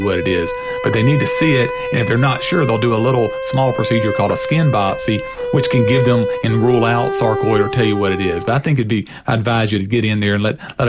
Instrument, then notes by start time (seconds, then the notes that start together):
violin
0.00 B4
2.14 C5
5.36 B4
6.47 G4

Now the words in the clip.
what it is, but they need to see it. And if they're not sure, they'll do a little small procedure called a skin biopsy, which can give them and rule out sarcoid or tell you what it is. But I think it'd be, I'd advise you to get in there and let, let